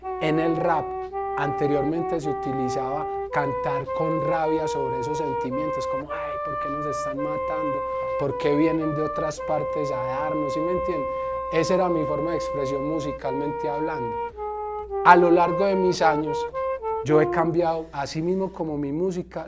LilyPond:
\new Staff \with { instrumentName = "saxophone" } { \time 4/4 \tempo 4 = 109 fis'2 g'4. fis'8 | g'2 b'4 c''4 | ais'2 c''4 d''4~ | d''4 c''2 b'4 |
d''4 c''2.~ | c''1 | ais'2 gis'4 g'4 | c''8 ais'8 a'8 ais'8 c''8 a'8 f'4 | }